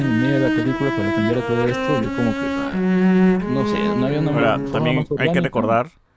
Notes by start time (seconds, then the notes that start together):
0.00 D#4
0.67 E4
1.34 A#3
1.70 C4
2.03 C#4
2.72 F#3
3.40 G#3
4.10 C#3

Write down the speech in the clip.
en el medio de la película para cambiar todo esto y es como que, ah, no sé, no había una Ahora, forma también más hay que recordar